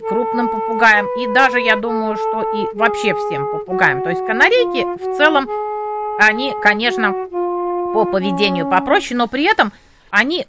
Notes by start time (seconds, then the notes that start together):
0.00 A4
0.93 B4
1.82 A4
2.73 G#4
3.63 F#4
4.52 F4
4.96 F#4
5.43 G#4
6.81 F#4
7.28 F4
8.16 C#4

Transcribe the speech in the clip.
крупным попугаям, и даже, я думаю, что и вообще всем попугаям. То есть канарейки в целом, они, конечно, по поведению попроще, но при этом они